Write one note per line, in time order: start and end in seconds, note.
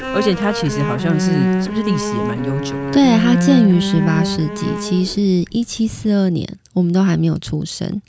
0.00 0.32 C4
0.32 0.66 A#3
0.67 0.98 G#3
0.98 1.66 F#3
1.69 2.36 G#3
2.36 3.02 C#3
3.02 3.69 F3
3.72 4.39 G3
4.39 5.06 G#3